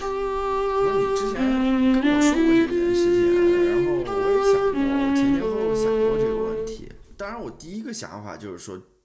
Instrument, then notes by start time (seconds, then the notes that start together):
viola
0.00 G4
1.36 C4
2.03 D4
2.34 E4
2.68 F4
4.06 G4
4.73 C#4
5.40 A3